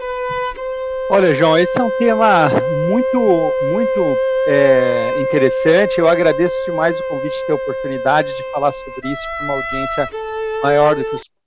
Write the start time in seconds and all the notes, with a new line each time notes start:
0.00 B4
0.56 C5
9.01 E5
10.11 A4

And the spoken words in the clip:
Olha, João, esse é um tema muito, muito é, interessante. Eu agradeço demais o convite de ter a oportunidade de falar sobre isso para uma audiência maior do que os